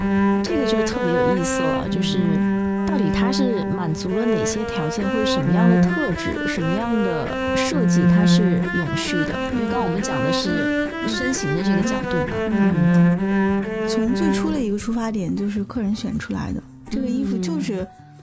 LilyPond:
\new Staff \with { instrumentName = "cello" } { \time 4/4 \tempo 4 = 132 g4 a4 b4 c'4 | g1~ | g4 a4 ais4 c'4 | f4 f'8 e'8 d'8 c'8 ais4 |
c'4 f2 f'8 e'8 | d'8 c'8 ais4 c'4 d'4 | e'8 f'8 g'8 g8 c'8 b8 a8 g8 | f4 g4 a4 g4 | }